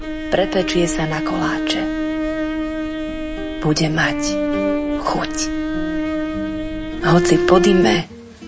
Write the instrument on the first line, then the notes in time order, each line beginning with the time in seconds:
viola
0.00 D#4
4.02 D4
5.03 D#4
7.00 F4